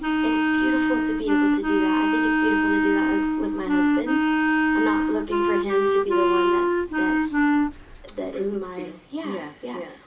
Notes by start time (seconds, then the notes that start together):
0.00 D#4
1.24 D4
1.60 D#4
3.64 D4
4.03 D#4
5.28 F4
5.66 G4
6.07 F4
6.88 D#4
7.29 D4